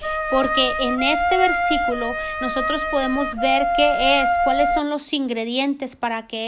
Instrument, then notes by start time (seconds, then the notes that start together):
flute
0.01 D#5
0.97 F5
1.91 D#5
3.36 F5